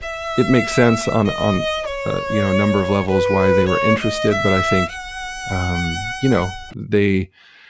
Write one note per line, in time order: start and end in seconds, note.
0.02 1.24 E5
1.24 1.85 D#5
1.85 3.08 C#5
3.08 3.66 B4
3.66 3.97 C#5
4.00 4.30 D#5
4.30 4.88 E5
4.88 6.72 F#5